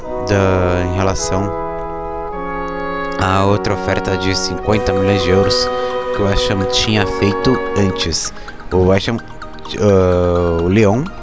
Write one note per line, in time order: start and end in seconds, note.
0.00 1.16 B2
0.00 1.16 D#4
0.00 1.14 F#4
0.00 2.31 B4
1.14 2.31 E3
1.14 2.32 E4
1.14 3.45 G#4
2.31 3.46 F3
2.31 4.62 C#4
2.31 3.46 C#5
3.46 4.62 F#3
3.46 8.11 F#4
3.46 4.61 A#4
4.61 5.77 B2
4.61 6.93 B3
4.61 6.92 D#5
5.77 6.92 B3
6.93 8.09 A#3
6.93 8.09 C#4
6.93 8.10 C#5